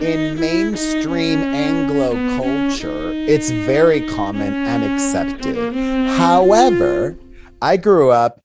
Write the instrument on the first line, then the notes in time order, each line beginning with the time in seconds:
viola
0.00 D#4
0.37 E4
0.74 D#4
1.07 C#4
2.12 B3
2.42 C#4
2.79 D#4
4.33 C#4
5.39 C4
5.55 A#3
5.71 C4
6.42 F4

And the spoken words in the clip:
in mainstream Anglo culture, it's very common and accepted. However, I grew up